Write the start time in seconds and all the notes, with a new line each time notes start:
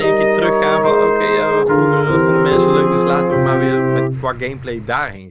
0.00 G3 D#4 A#4 D#5
0.42 C#5
0.83 G#3 C5
1.26 G#4
1.67 D3 F4 A#4
2.05 E3 C4 G4
2.50 F3 G#4
2.89 F4
3.30 C3 G4
3.73 E4